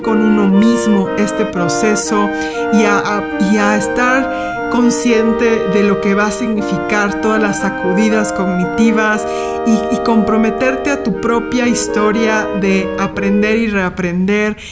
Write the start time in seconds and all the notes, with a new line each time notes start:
0.00 A#2 D4 F4 A#4
0.49 A#3 F4 A#4 D5
1.02 C4 D#4 D#5
1.28 A4
1.51 D4 F4 A#4 F5
2.02 D#4 G5
2.52 A#3 D4 F5
3.04 D#4 G5
3.29 D4
3.54 C4 C5
3.79 A#3
4.04 G#3 F5
4.54 A#3 D4 A#4
4.80 D#5
5.05 D#3 G4
6.53 D4 F4 F5
7.05 D#4 G5
7.31 D4
7.59 C4 C5
7.81 A#3
8.07 G#3 F5
8.58 A#3 D4 A#4
8.84 D#5
9.07 D#3 A#3 G4
11.09 D#4 A#4
11.59 G#3 G#4 B4
11.85 A#3 C#5
12.10 B3 F#4 D#5
12.37 G#4
12.59 G3 A#4 C#5
13.10 G#3 G#4 B4